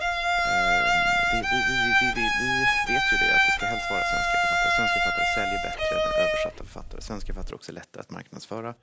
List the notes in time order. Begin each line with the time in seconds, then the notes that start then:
0.00 F5
1.42 G5
2.15 G#5
2.86 G5
3.59 F5
5.78 D#5